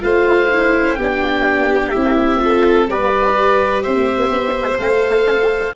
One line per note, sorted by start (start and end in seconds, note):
0.00 0.97 A3
0.00 0.48 F4
0.00 0.97 C5
0.00 0.94 F5
0.52 0.99 E4
0.94 1.92 B3
0.94 1.94 D4
0.94 2.40 G4
0.94 1.89 G5
1.90 2.87 C4
1.90 2.38 E4
1.90 2.85 E5
2.38 2.86 F4
2.38 2.90 A4
2.87 3.83 G3
2.87 4.77 G4
2.87 3.83 B4
2.87 3.82 D5
3.82 4.29 C4
3.82 5.73 C5
3.82 4.78 E5
4.29 4.77 B3
4.77 5.73 A3
4.77 5.72 A4
4.77 5.73 F5